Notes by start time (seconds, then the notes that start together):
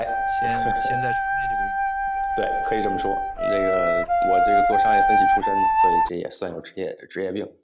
0.00 G5
3.37 E5
4.07 F5
4.71 G5
5.41 A5